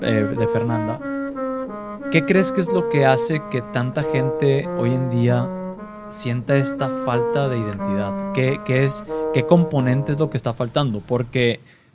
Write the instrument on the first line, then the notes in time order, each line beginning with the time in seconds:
bassoon
0.00 C#4
0.34 A#3
0.66 D#4
0.98 C#4
1.34 C4
1.67 G#3
1.98 C#4
2.33 C4
2.65 A#3
3.29 G#3
3.99 D#3
4.61 F3
5.26 F#3
5.75 G#3
6.47 C#4
6.77 C4
7.11 A#3
7.41 G#3
7.77 G3
8.44 G#3
9.06 D#3
9.73 G#2